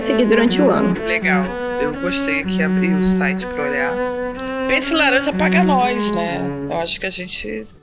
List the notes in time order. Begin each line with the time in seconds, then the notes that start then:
0.00 A3
0.23 G#3
0.49 F#3
0.70 G#3
0.97 A3
1.21 F#3
1.46 B3
1.94 C#4
2.43 F#3
3.40 B3
4.35 C4
4.82 C#4
5.32 F#3
5.80 G#3
6.27 C#3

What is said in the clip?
seguir durante o ano. Legal. Eu gostei aqui abrir o site para olhar Pense Laranja paga nós, né? Eu acho que a gente